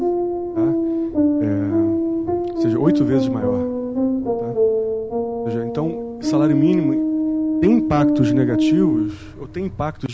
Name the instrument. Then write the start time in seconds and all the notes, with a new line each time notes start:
tuba
0.00 F4
0.54 E4
1.14 D4
1.70 E4
2.27 F4
2.54 E4
2.81 D4
3.11 C4
3.40 B3
3.95 C4
4.25 A#3
4.54 A3
5.10 A#3
6.22 D#4
7.94 D4
8.47 D#4